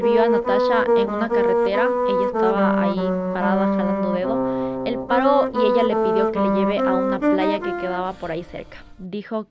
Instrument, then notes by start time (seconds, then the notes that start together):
bassoon
0.00 A#3
0.43 B3
0.85 A#3
1.06 G#3
1.28 A#3
1.72 B3
2.32 A3
2.54 G3
2.95 F#3
3.38 G3
4.20 C3
5.07 C4
5.53 B3
5.89 A3
6.34 G3
6.75 C4
7.21 D4
7.38 D#4
7.60 F4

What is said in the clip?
vio a Natasha en una carretera, ella estaba ahí parada jalando dedo. Él paró y ella le pidió que le lleve a una playa que quedaba por ahí cerca. Dijo